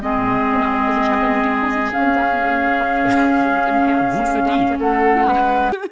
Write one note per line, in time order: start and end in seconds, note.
0.00 1.92 G#3
0.00 1.91 C4
0.00 4.78 G#4
0.00 1.90 D#5
1.92 4.79 C#4
1.92 5.72 C#4
1.92 4.78 F5
4.78 5.26 A3
4.78 5.26 A4
4.78 5.72 F#5
5.26 5.72 G#3
5.26 5.72 B4